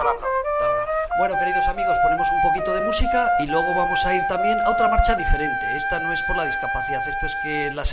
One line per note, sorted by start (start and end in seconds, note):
0.00 0.19 A#4
0.22 0.43 C5
0.43 0.85 D5
0.85 1.07 D#5
1.09 1.30 F5
1.31 1.74 G5
1.75 2.16 F5
2.16 2.57 G5
2.57 3.00 D#5
3.01 3.45 F5
3.47 4.32 G5
4.32 5.17 F5
5.17 7.76 G5